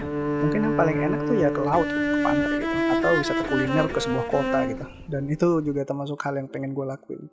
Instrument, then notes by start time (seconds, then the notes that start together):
cello
0.00 D3
1.76 D4
2.61 E4
3.02 F4
3.24 E4
3.47 D4
3.67 C4
3.91 A#3
4.31 C4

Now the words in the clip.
mungkin yang paling enak tuh ya ke laut gitu ke pantai gitu. Atau wisata kuliner ke sebuah kota gitu. Dan itu juga termasuk hal yang pengen gue lakuin.